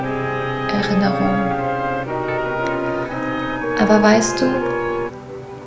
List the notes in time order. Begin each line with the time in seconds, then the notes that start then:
0.00 C4 G#4 D#5 G#5
1.03 C#4 C#5 F5
1.56 C5
2.05 D#4 F#4 A#4 D#5
2.56 C#4 F4
3.06 C4 D#4 D#5 G#5
3.59 A#3 C#5
4.08 G#3 F4 C5
4.59 A#3 C#5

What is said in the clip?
Erinnerungen. Aber weißt du,